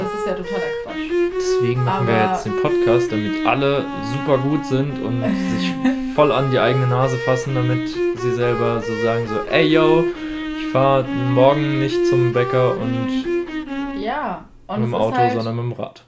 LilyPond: \new Staff \with { instrumentName = "viola" } { \time 4/4 \tempo 4 = 136 gis'4 ais'4 dis'8 f'8 fis'4 | gis'4. fis'8 f'4 dis'4 | cis'2. c'4~ | c'2 gis'2 |
ais'4 dis'4 f'8 fis'8 gis'4 | ais'4 gis'8 fis'8 f'4 dis'4~ | dis'4 cis'4 dis'4 f'4 | g'4 c'4 f'8 dis'8 cis'4 | }